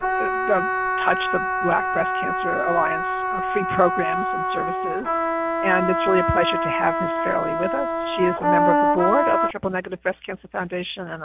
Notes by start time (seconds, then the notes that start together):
0.01 F#4
5.04 E4
8.42 D4
8.97 E4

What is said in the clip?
the, the, Touch, the Black Breast Cancer Alliance uh, free programs and services and it's really a pleasure to have Ms. Fairley with us. She is a member of the board of the Triple Negative Breast Cancer Foundation, and